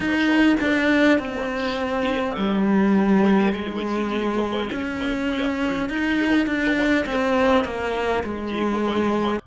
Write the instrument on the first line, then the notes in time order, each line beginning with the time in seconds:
cello
0.00 D#4
0.60 D4
1.18 C4
2.36 G3
3.52 G#3
4.71 C#4
5.89 D#4
6.46 D4
7.05 C4
7.64 A#3
8.24 G#3